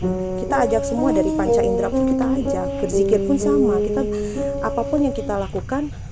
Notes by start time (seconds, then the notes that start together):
0.01 F#3
0.49 C#4
0.97 D#4
1.45 A#3
1.91 C4
2.44 C#4
2.91 G3
3.39 G#3
4.35 C#4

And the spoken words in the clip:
kita ajak semua dari panca indera pun kita ajak. Berzikir pun sama. Kita apa pun yang kita lakukan